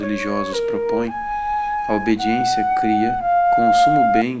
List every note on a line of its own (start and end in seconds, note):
0.00 0.53 C#5
0.53 1.05 A#4
1.07 2.12 G#5
2.16 3.21 F#5
3.21 4.22 F5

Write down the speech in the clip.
religiosos propõem, a obediência cria, com o sumo bem